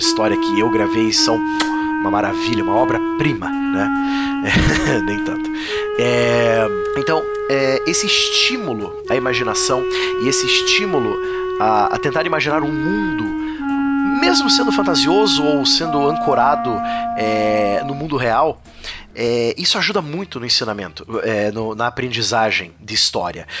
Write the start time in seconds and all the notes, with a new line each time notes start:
0.00 E4
1.13 D#4
2.26 E4
3.40 C#4
4.52 D#4
5.64 G#4
9.04 F#4
12.46 D#4
13.57 C#4
15.81 A#3